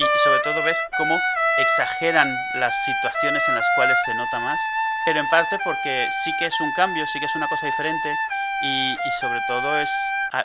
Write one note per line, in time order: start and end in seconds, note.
0.00 0.43 D5
0.43 0.87 E5
0.91 1.35 F#5
1.35 1.80 E5
1.80 2.67 F#5
2.67 3.12 G5
3.13 3.58 E5
3.59 4.03 F5
4.03 5.59 A5
5.59 6.48 G5
6.50 8.29 A5
8.29 8.97 G5
8.97 9.19 F5
9.20 10.30 G5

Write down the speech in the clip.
sobre todo ves cómo exageran las situaciones en las cuales se nota más, pero en parte porque sí que es un cambio, sí que es una cosa diferente y, sobre todo es,